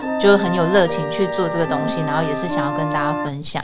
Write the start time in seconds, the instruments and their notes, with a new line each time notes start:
0.00 tuba C4, trombone D#4, horn D#5, trumpet A5
0.42 trombone F4
0.82 tuba A#3, trombone G4, horn D5, trumpet A#5
1.64 tuba C4, horn D#5, trumpet A5
2.46 tuba D4, trombone F4, horn D5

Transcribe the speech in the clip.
就很有热情去做这个东西，然后也是想要跟大家分享。